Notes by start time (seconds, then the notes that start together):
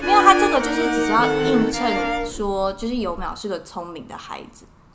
0.00 D4 F4 B4 G#5
0.32 A#4
0.54 A#3 D#4 F#5
1.15 D#3 C4 A4
1.72 A#3 D4 A#4 F5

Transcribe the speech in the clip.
没有，他这个就是只是要映衬说，就是尤淼是个聪明的孩子，